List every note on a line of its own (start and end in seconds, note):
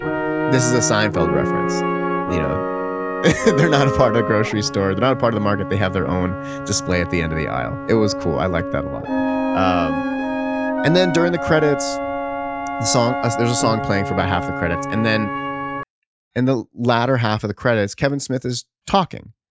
0.00 1.12 D#3
0.00 1.12 D#4
0.00 1.13 F#4
0.00 1.12 A#4
1.12 2.25 F3
1.12 3.36 C#4
1.12 2.26 G#4
1.12 2.27 C#5
2.27 3.40 F#3
2.27 3.38 A#4
2.27 4.53 D#5
3.36 4.49 C4
3.36 15.83 G#4
3.42 4.53 G#3
4.52 7.93 C#3
4.52 9.05 C#4
4.52 9.04 F5
7.93 9.06 C#4
9.04 11.31 C4
9.04 9.61 D#4
9.04 10.73 G#5
9.61 10.18 C#4
10.18 11.31 D#4
10.75 11.32 F#5
11.31 13.57 C#4
11.31 15.83 C#4
11.31 14.71 F5
13.61 15.83 C#3
14.71 15.83 C#5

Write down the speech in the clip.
this is a Seinfeld reference. You know, they're not a part of a grocery store. They're not a part of the market. They have their own display at the end of the aisle. It was cool. I liked that a lot. Um, and then during the credits, the song uh, there's a song playing for about half the credits, and then in the latter half of the credits, Kevin Smith is talking